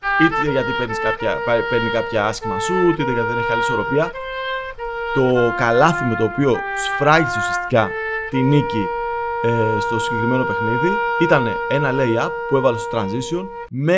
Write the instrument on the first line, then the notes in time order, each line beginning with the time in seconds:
oboe
0.02 G4
0.30 A4
0.45 A#4
0.87 A4
1.18 A#4
2.41 A4
2.98 A#4
4.13 C5
4.77 A#4
5.33 F4
6.52 G4
7.11 F4
7.74 A4
8.32 A#4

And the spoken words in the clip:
είτε γιατί παίρνεις κάποια, παίρνει κάποια άσχημα σου, είτε γιατί δεν έχει καλή ισορροπία. Το καλάθι με το οποίο σφράγισε ουσιαστικά τη νίκη ε, στο συγκεκριμένο παιχνίδι ήταν ένα lay-up που έβαλε στο transition με